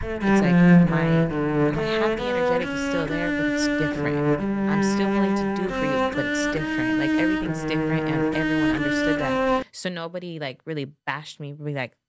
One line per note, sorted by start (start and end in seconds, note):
0.01 0.21 A3
0.21 0.43 G3
0.43 0.87 F3
0.89 1.30 E3
1.30 1.74 D3
1.74 2.18 A3
2.18 2.62 B3
2.63 3.07 C#4
3.08 3.95 D4
3.95 4.39 D3
4.39 5.69 G3
5.69 6.13 C4
6.13 6.57 D4
6.57 7.45 D#4
7.46 8.33 D#3
8.33 8.76 D#4
8.77 9.19 D4
9.19 9.63 C4